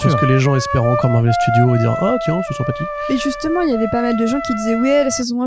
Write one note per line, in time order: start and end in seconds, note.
0.00 0.41 D5
0.43 0.81 C#5
0.81 1.01 D5
1.01 1.21 E5
1.26 1.66 F5
1.66 2.46 E5
2.46 3.69 D5
3.70 5.23 E5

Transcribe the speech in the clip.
sûr. ce que les gens espèrent encore Marvel Studios et dire, ah, tiens, c'est sympathique. Mais justement, il y avait pas mal de gens qui disaient ouais, la saison 1,